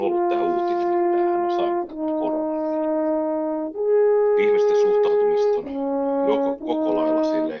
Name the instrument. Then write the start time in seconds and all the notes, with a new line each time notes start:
horn
0.00 F4
1.88 D#4
3.74 G#4
5.63 C#4
6.60 D#4